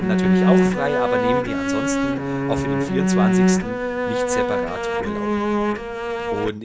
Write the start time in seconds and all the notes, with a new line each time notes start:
0.00 F#3
0.73 B3
1.45 C#4
2.17 C#3
2.88 F#3
3.60 B3
4.67 A#3
5.04 G#3
5.76 A#3